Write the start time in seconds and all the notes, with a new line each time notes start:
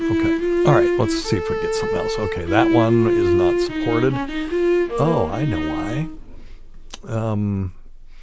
0.00 E4
0.39 F4
1.02 E4
1.24 A4
2.47 E4
2.88 F4
3.68 D#4
4.09 C#4
4.28 D#4
4.50 F4
4.89 A#3
5.32 D#4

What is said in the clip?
Okay. All right. Let's see if we get something else. Okay. That one is not supported. Oh, I know why. Um,